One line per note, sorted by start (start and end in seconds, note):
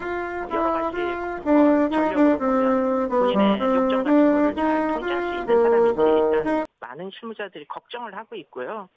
0.00 0.47 F4
0.49 0.92 E4
0.92 1.40 F4
1.44 1.90 D4
1.90 2.14 D#4
2.14 2.38 D4
2.38 3.09 C4
3.09 3.33 B3
3.33 3.56 G3
3.58 4.05 C4
4.05 4.52 D4
4.56 5.01 D#4
5.01 5.46 F4
5.46 5.94 A#3
5.95 6.43 D#3
6.44 6.65 D#4